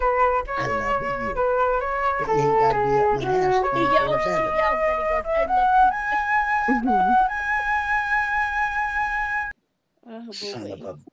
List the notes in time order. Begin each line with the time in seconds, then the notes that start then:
0.00 B4
0.46 C#5
1.35 B4
1.80 C#5
2.27 A4
2.71 G#4
3.22 F#4
3.63 C#5
4.09 D#5
5.24 E5
5.47 F#5
5.90 G#5
6.85 F#5
7.28 G#5